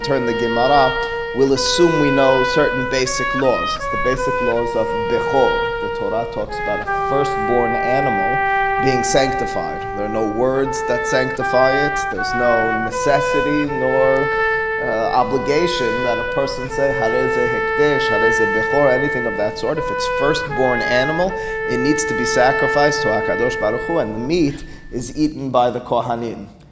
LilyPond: \new Staff \with { instrumentName = "oboe" } { \time 4/4 \tempo 4 = 79 ais'2 b'2 | cis''8 dis''8 cis''8 b'8 ais'2~ | ais'8 gis'8 g'2.~ | g'2 a'4 g'4 |
fis'4 b'4 a'2 | b'2 a'2~ | a'2 b'4 gis'4 | a'1 | }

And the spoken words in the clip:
turn the Gemara, will assume we know certain basic laws. It's the basic laws of Bechor. The Torah talks about a firstborn animal being sanctified. There are no words that sanctify it, there's no necessity nor uh, obligation that a person say hareze hekdesh, hareze bechor, anything of that sort. If it's firstborn animal, it needs to be sacrificed to Hakadosh Baruch Hu, and the meat is eaten by the kohanim.